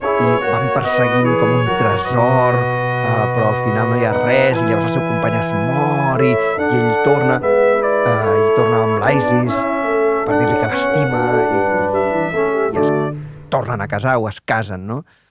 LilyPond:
<<
  \new Staff \with { instrumentName = "trumpet" } { \time 4/4 \tempo 4 = 146 cis''2 dis''4 cis''4~ | cis''4 dis''2.~ | dis''2 fis''4 gis''4~ | gis''2. e''4 |
fis''2 e''4 d''4 | cis''2 d''4 e''4~ | e''4 fis''2.~ | fis''4 e''2 d''4 | }
  \new Staff \with { instrumentName = "horn" } { \time 4/4 gis'4 cis''4 b'2 | ais'4 b'2.~ | b'1~ | b'2. cis''4 |
a'2 b'2 | a'2 gis'8 fis'8 e'4 | a'2 cis''4 fis'4 | b'2 a'8 g'8 fis'4 | }
  \new Staff \with { instrumentName = "trombone" } { \time 4/4 e'4 fis'2 gis'4 | fis'1~ | fis'2 dis'4 e'4~ | e'1 |
d'2 b4 e'4~ | e'2 d'4 cis'4~ | cis'4 d'4 cis'4 d'4~ | d'2 cis'4 a4 | }
  \new Staff \with { instrumentName = "tuba" } { \time 4/4 cis'8 b8 ais4 b4 e4 | fis4 b,2.~ | b,2 b4 e4~ | e2. a4 |
d'2 gis2 | a2 b4 cis'4 | a4 d'8 cis'8 b8 ais8 b8 a8 | g8 fis8 g8 e8 a4 d4 | }
>>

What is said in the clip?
I van perseguint com un tresor, uh, però al final no hi ha res i llavors el seu company es mor i, i ell torna uh, i torna amb l'Isis per dir-li que l'estima i, i, i, i es tornen a casar o es casen, no?